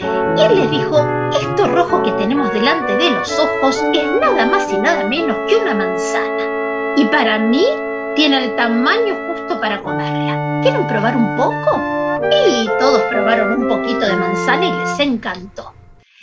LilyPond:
<<
  \new Staff \with { instrumentName = "trumpet" } { \time 4/4 \tempo 4 = 128 fis'2 gis'2 | fis'4 cis''4 d''4 e''4 | fis''4 g''4 fis''4 e''4~ | e''1~ |
e''1~ | e''4 fis''2.~ | fis''8 a''4. g''4 f''4~ | f''4 e''4 f''2 | }
  \new Staff \with { instrumentName = "horn" } { \time 4/4 cis'4 fis'2 f'4 | cis'4 ais'4 b'4 a'4~ | a'4 g'4 d''4 a'4~ | a'1~ |
a'1~ | a'1~ | a'4 d''2 c''4 | d''4 c''8 ais'8 a'2 | }
  \new Staff \with { instrumentName = "trombone" } { \time 4/4 a2 d'4 cis'8 b8 | a4 fis'2 e'4 | d'8 cis'8 d'2 cis'4~ | cis'1~ |
cis'1~ | cis'4 d'2.~ | d'4 f'4 g'4 a'4 | g'2 f'2 | }
  \new Staff \with { instrumentName = "tuba" } { \time 4/4 fis8 e8 d8 cis8 b,4 cis4 | fis2 b4 cis'4 | d'4 b4 g4 a4~ | a1~ |
a1~ | a4 d2.~ | d4 d'4 ais4 a4 | b4 c'4 f2 | }
>>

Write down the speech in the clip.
y él les dijo, esto rojo que tenemos delante de los ojos es nada más y nada menos que una manzana. Y para mí tiene el tamaño justo para comerla. ¿Quieren probar un poco? Y todos probaron un poquito de manzana y les encantó.